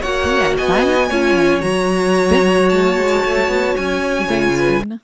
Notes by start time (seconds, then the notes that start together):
0.00 A#3 F#4 C#5 F#5
0.57 B3 D#5 G#5
1.09 C#4 F4 C#5
1.60 F#3 F#4 A#5
2.68 A5
2.97 G#3
3.24 A3
3.47 B3
3.76 C#4 G#5
4.26 C#3 F4
4.57 B4